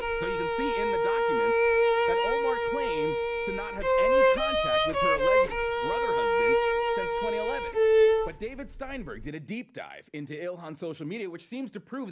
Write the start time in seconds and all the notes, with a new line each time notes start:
0.00 A#4
3.82 C5
4.36 D#5
4.93 C#5
5.18 C5
5.49 A#4
7.72 A4